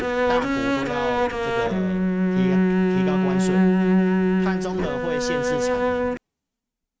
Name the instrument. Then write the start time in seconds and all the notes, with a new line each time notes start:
cello
0.00 B3
0.42 C#4
0.86 B3
1.30 A#3
1.70 F#3
4.84 B3